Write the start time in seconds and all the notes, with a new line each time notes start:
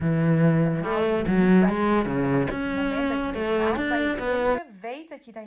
0.01 E3
0.84 A3
1.27 F#3
1.69 G#3
2.05 C#3
2.50 C#4
3.34 A3
3.76 D4
4.19 B3